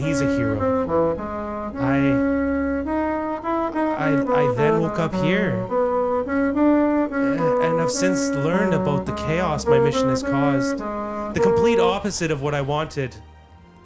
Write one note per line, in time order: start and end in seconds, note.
0.00 0.57 C#4
0.58 0.86 C4
0.86 1.14 E3
1.17 1.72 G#3
1.72 2.84 C#4
2.84 3.41 D#4
3.42 3.71 E4
3.73 3.99 D#4
3.99 4.25 C#4
4.25 4.53 B3
4.56 4.81 A3
4.81 5.09 G#3
5.11 5.68 F#3
5.68 6.24 B3
6.25 6.53 C#4
6.53 7.09 D4
7.09 7.36 C#4
7.36 7.93 B3
7.93 8.49 C#4
8.51 9.05 F#3
9.05 9.62 G#3
9.64 9.91 A#3
9.91 10.20 C4
10.21 10.77 C#4
10.78 11.34 G#3
11.36 11.93 A#3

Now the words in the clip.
he's a hero. I. I, I then woke up here. Uh, and I've since learned about the chaos my mission has caused. The complete opposite of what I wanted.